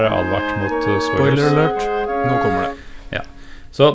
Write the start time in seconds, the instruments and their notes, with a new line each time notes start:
0.00 bassoon G#3, clarinet D#4, oboe C5, flute G#5
0.68 bassoon A#3, oboe C#5
1.39 bassoon C4, clarinet G#4, oboe D#5, flute F#5
1.75 bassoon G#3, oboe C5
2.06 bassoon C#4, oboe C#5, flute F5